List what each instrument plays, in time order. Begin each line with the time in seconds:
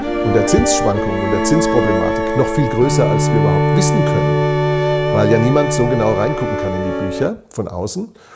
0.00 double bass A#3, viola D4, flute F4, violin D5
0.46 flute G4
0.94 double bass A3, viola E4, flute A4, violin C#5
2.80 double bass D3, viola F#4, violin D5
6.35 double bass D4
6.81 double bass C#4